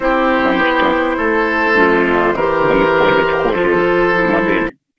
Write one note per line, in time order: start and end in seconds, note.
0.00 0.57 C4
0.00 1.76 E4
0.00 1.16 G4
0.00 4.68 C5
0.57 1.16 B3
1.16 2.33 A3
1.16 2.34 A4
1.76 2.35 F4
2.33 3.50 E3
2.33 3.54 G4
2.33 3.53 A#4
3.53 4.70 F3
3.53 4.13 F4
3.53 4.70 A4
4.14 4.70 E4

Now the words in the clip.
потому что он использует схожую модель